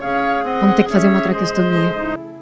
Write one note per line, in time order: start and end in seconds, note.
0.00 0.43 C#4
0.00 1.95 G#4
0.00 0.44 C#5
0.00 0.44 F5
0.43 0.86 C4
0.43 0.89 D#5
0.43 0.88 F#5
0.89 1.30 C#4
0.89 1.32 C#5
0.89 1.32 E5
1.30 2.16 G#3
1.30 2.16 C5
1.30 2.16 D#5
1.95 2.16 D#4